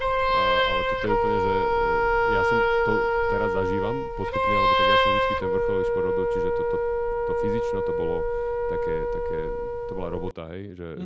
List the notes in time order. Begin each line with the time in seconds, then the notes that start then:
0.00 C5
1.08 A#4
4.32 C5
5.40 A#4